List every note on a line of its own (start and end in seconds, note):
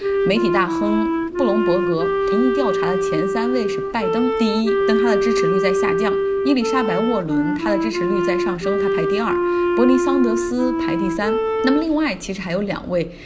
0.00 0.33 G4
0.33 0.64 F4
0.64 1.30 E4
1.31 1.97 F4
1.97 3.94 G4
3.98 4.63 A4
4.63 6.57 G4
6.57 7.23 A4
7.25 7.58 D4
7.58 7.91 E4
7.91 8.57 F4
8.60 9.25 G4
9.25 10.54 F4
10.54 11.20 E4
11.20 11.86 A4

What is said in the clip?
媒体大亨。布隆伯格。民意调查的前三位是拜登第一，但他的支持率在下降；伊丽莎白沃伦他的支持率在上升，他排第二；伯尼桑德斯排第三。那么另外其实还有两位，